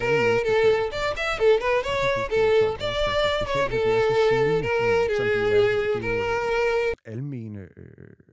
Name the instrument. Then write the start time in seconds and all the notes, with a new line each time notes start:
violin
0.00 A#4
0.44 A4
0.91 D5
1.16 E5
1.38 A4
1.60 B4
1.83 C#5
2.30 A4
2.79 D5
3.46 C#5
3.70 A4
4.62 A#4
5.08 G#4
6.01 A#4